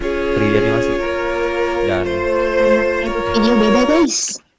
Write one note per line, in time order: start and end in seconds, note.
0.00 1.01 C#4
0.00 4.06 F4
0.00 0.98 G#4
0.00 2.05 C#5
0.98 2.03 A#3
0.98 2.00 A#4
2.03 3.04 A3
2.03 3.06 C5
2.03 3.04 C5
3.04 4.06 A#3
3.04 4.06 A#4
3.04 4.06 C#5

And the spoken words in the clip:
3D animasi dan Anak edit video beda guys.